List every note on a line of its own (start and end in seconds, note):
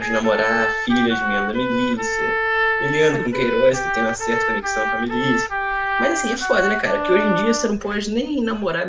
0.00 0.22 G#4
0.22 0.89 A4
0.89 1.08 G4
1.08 1.53 F#4
1.54 1.96 B4
1.96 3.28 A4
3.31 3.72 B4
3.72 4.16 G4
4.19 4.62 A4
4.62 5.06 G4
5.09 5.49 A4
5.49 6.37 G4
6.39 6.83 F#4
6.84 7.73 D4